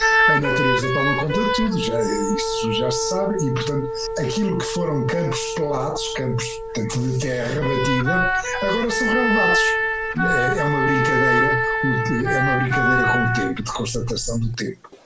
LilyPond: \new Staff \with { instrumentName = "oboe" } { \time 4/4 \tempo 4 = 142 a'4 b'4 cis''4 b'4 | a'1~ | a'1~ | a'1~ |
a'2 b'4 fis'4 | b'4 a'2. | fis'4 a'2.~ | a'4 g'4 fis'2 | }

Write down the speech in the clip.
a natureza toma conta de tudo, já, isso já se sabe, e portanto aquilo que foram campos pelados, campos portanto, de terra batida, agora são relevados. É, é uma brincadeira, é uma brincadeira com o tempo, de constatação do tempo.